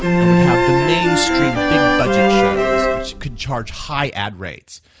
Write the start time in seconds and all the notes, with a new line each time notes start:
0.00 F3 F4 C5 A5
0.51 F4
0.80 E4
1.02 D4 F5
1.25 C4 E4
1.54 B3 D4 D5 G5
2.03 G3 G4 C5 F5
2.31 B4
2.53 C4 C5 E5